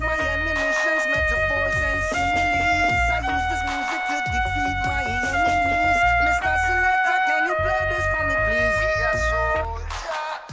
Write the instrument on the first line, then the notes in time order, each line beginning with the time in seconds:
trumpet
0.00 D#5
2.13 F5
3.22 F#5
5.33 F5
6.41 F#5
7.49 D#5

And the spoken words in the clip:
My ammunition's metaphors and similes. I use this music to defeat my enemies. Mr. Selector, can you play this for me, please? We are soldier,